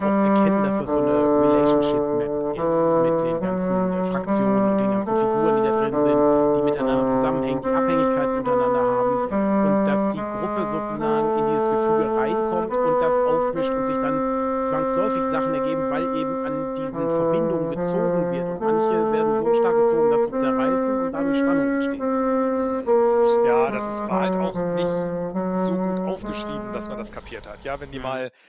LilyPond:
\new Staff \with { instrumentName = "bassoon" } { \time 4/4 \tempo 4 = 71 g4 d2 e4 | fis4 g4 a4 d4 | c4 c'4 b4 g4 | gis4 a2 b4 |
c'1 | e4 f4 a4 ais4 | c'4 cis'4 c'4 ais4 | gis8 fis8 f4 fis4 gis4 | }